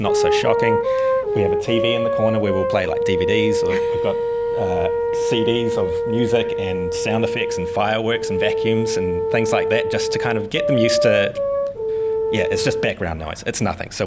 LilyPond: \new Staff \with { instrumentName = "horn" } { \time 4/4 \tempo 4 = 148 gis'4 ais'4 c''4 gis'4 | cis''2 c''4 ais'4~ | ais'1~ | ais'1~ |
ais'1 | a'1~ | a'2 d''2 | cis''4 a'2. | }